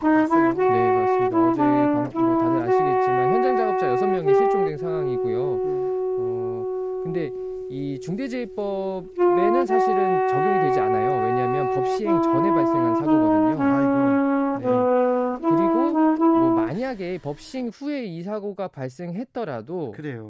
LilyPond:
\new Staff \with { instrumentName = "saxophone" } { \time 4/4 \tempo 4 = 115 dis'8 e'8 fis'4. e'8 d'4 | e'4 fis'2. | g'4 fis'2.~ | fis'1~ |
fis'4. f'4 fis'4.~ | fis'2. e'4~ | e'4 dis'4 cis'2 | b4. e'4 dis'8 e'4 | }